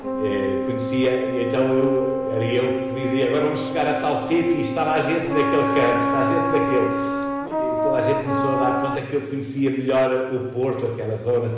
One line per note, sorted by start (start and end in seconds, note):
0.00 5.25 C4
5.25 7.50 C#4
7.50 8.24 D#4
8.24 8.99 C#4